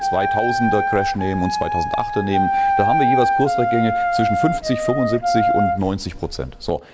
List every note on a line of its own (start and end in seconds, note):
0.00 1.15 G5
1.18 2.32 G#5
2.32 3.45 G5
3.45 4.60 F5
4.61 5.19 D#5
5.21 5.79 F5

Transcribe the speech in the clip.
2000er Crash nehmen und 2008er nehmen, da haben wir jeweils Kursrückgänge zwischen 50, 75 und 90 Prozent. So.